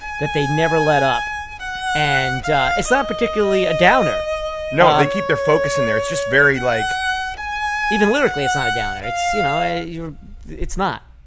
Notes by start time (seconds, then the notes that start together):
0.00 G#5
1.59 F#5
2.43 F5
2.84 D#5
4.91 C#5
6.54 F#5
7.37 G#5
8.19 F#5
9.02 F5